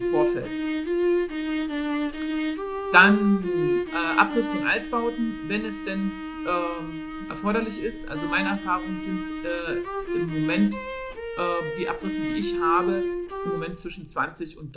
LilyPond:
\new Staff \with { instrumentName = "viola" } { \time 4/4 \tempo 4 = 140 f'4 dis'4 f'4 dis'4 | d'4 dis'4 g'2 | f'4 dis'4 d'4 dis'4~ | dis'1~ |
dis'2. d'4 | dis'2~ dis'8 f'8 g'8 f'8 | dis'4 c''4 ais'2 | dis'4 f'2 g'4 | }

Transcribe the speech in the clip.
Vorfeld. Dann äh, Abriss von Altbauten, wenn es denn ähm, erforderlich ist. Also meine Erfahrungen sind äh, im Moment äh, die Abrisse, die ich habe, im Moment zwischen 20 und